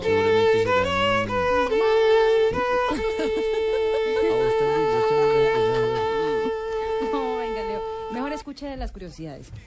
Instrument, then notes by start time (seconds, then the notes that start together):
violin
0.02 A4
0.65 B4
0.84 C#5
1.28 B4
1.69 A4
2.52 B4
2.96 A4